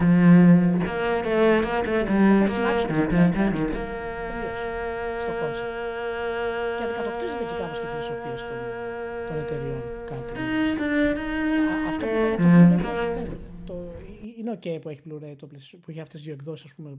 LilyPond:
\new Staff \with { instrumentName = "cello" } { \time 4/4 \tempo 4 = 145 f2 ais4 a4 | ais8 a8 g4 ais4 dis8 f8 | g8 dis8 ais2.~ | ais1~ |
ais1~ | ais1~ | ais4 dis'4 d'4 dis'4~ | dis'4 a4 f4 ais4 | }